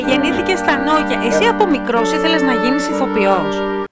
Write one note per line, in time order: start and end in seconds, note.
0.00 0.94 G2
0.00 1.93 A#3
0.00 1.92 D4
0.00 1.94 G4
0.96 1.93 G3
1.93 2.89 F#3
1.93 3.86 D4
1.93 3.39 A4
1.93 2.91 A4
2.89 3.85 G3
2.89 3.86 A#4
3.40 3.86 G4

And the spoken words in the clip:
γεννήθηκε στα Νόκια. Εσύ από μικρός ήθελες να γίνεις ηθοποιός;